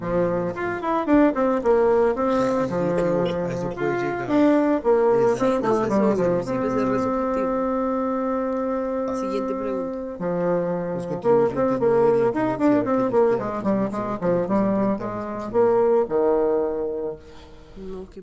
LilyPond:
\new Staff \with { instrumentName = "bassoon" } { \time 4/4 \tempo 4 = 112 f4 f'8 e'8 d'8 c'8 ais4 | c'4 f2 f'4 | d'4 ais4 c'8 a8 g8 f8 | c'1~ |
c'2. f4~ | f4 ais8 c'8 ais4 dis'8 d'8 | c'8 ais8 gis8 g8 gis8 f8 g4 | gis4 ais4 dis2 | }